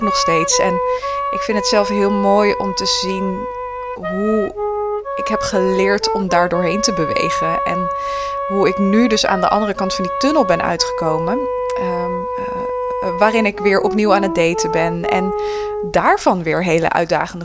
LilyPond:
\new Staff \with { instrumentName = "saxophone" } { \time 4/4 \tempo 4 = 120 cis''4 b'4 cis''4 b'4~ | b'1 | dis''4 gis'4 cis''4 b'4 | a'8 c''8 cis''2.~ |
cis''2~ cis''8 dis''4 cis''8~ | cis''4. b'2~ b'8~ | b'2. gis'8 fis'8 | e'4 a'4 gis'2 | }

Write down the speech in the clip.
nog steeds. En ik vind het zelf heel mooi om te zien hoe ik heb geleerd om daar doorheen te bewegen. En hoe ik nu dus aan de andere kant van die tunnel ben uitgekomen. Um, uh, waarin ik weer opnieuw aan het daten ben. En daarvan weer hele uitdagende